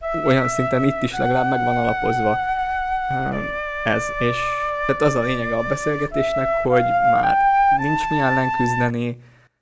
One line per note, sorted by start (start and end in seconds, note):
0.01 1.10 E5
1.10 3.32 F#5
3.32 6.09 D5
6.11 6.66 E5
6.69 7.22 F5
7.22 7.78 G5
7.78 8.89 A5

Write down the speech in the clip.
Olyan szinten itt is legalább meg van alapozva ez, és tehát az a lényege a beszélgetésnek, hogy már nincs mi ellen küzdeni,